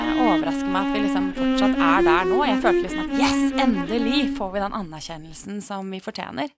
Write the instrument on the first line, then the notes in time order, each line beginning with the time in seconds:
viola
0.00 D#4
0.43 C#4
1.36 C4
1.74 C#4
1.96 F4
2.20 F#4
2.43 C4
2.62 F4
2.89 D#4
3.08 C#4
3.51 C4
3.74 C#4
3.87 D#4
3.95 C#4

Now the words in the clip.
overrasker meg at vi liksom fortsatt er der nå. Jeg følte liksom at yes, endelig får vi den anerkjennelsen som vi fortjener.